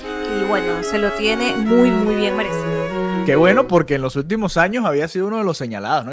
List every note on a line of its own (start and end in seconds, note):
0.00 0.82 C4
0.00 0.84 D#4
0.00 1.23 G#4
0.00 0.81 F#5
0.81 1.22 C#4
0.81 1.66 C#4
0.81 1.22 E5
1.22 1.63 A#3
1.22 1.65 F#4
1.22 1.65 F#5
1.65 2.05 F#3
1.65 2.47 F#4
1.65 2.06 A#4
1.65 2.05 E5
2.05 2.47 B3
2.05 2.88 B4
2.05 2.25 D#5
2.27 3.28 C#5
2.47 2.89 E3
2.47 2.88 G#4
2.88 3.30 F#3
2.88 3.09 F#4
2.88 3.29 A#4
3.12 3.28 E4
3.28 3.72 B2
3.28 3.70 D#4
3.28 3.72 F#4
3.28 3.70 B4